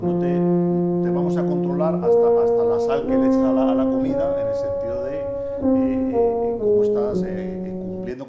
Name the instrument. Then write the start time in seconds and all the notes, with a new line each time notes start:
tuba
0.01 F3
2.02 A#3
3.05 C4
4.08 C#4
5.61 C4
6.12 A#3
6.58 G#3
7.12 F#3